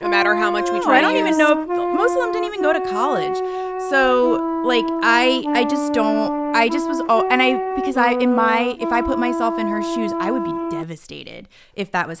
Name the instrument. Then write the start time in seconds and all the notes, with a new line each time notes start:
saxophone
0.01 F4
0.83 D#4
1.65 F4
2.54 F#4
4.19 E4
5.41 D4
6.66 E4
7.10 F#4
7.92 B3
8.75 E4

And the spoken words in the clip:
No matter how much no, we try. I don't even know if most of them didn't even go to college. So like I I just don't I just was oh and I because I in my if I put myself in her shoes I would be devastated if that was